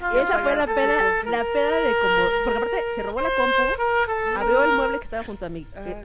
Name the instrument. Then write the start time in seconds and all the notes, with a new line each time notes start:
oboe
0.00 F4
0.66 A4
1.24 A#4
3.16 C5
3.78 A#4
4.07 A4
4.40 A#4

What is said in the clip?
Y esa fue la peda, la peda de como, porque aparte se robó la compu, abrió el mueble que estaba junto a mí, eh, Ah.